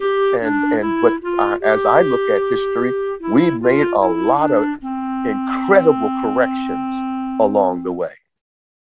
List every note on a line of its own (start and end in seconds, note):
0.00 0.39 G4
0.40 0.79 D4
0.79 1.19 E4
1.21 1.60 F4
1.60 3.20 G4
3.20 3.60 E4
3.60 3.98 F4
3.98 4.36 E4
4.36 4.76 D4
4.81 7.99 C4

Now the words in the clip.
and and but uh, as I look at history, we made a lot of incredible corrections along the way,